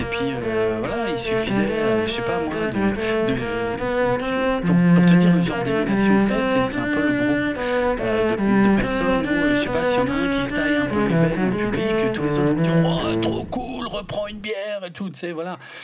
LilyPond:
\new Staff \with { instrumentName = "cello" } { \time 4/4 \tempo 4 = 143 ais4 a4 ais4 a8 g8 | a4 ais4 a8 g8 a4 | ais4 b4 c'4 f4~ | f4 ais8 a8 g4 c'4 |
d'2 b4 a4 | g4 c'4 d'4 b4 | cis'4 d'4 gis8 e8 fis8 gis8 | a4 d4 e4 a,4 | }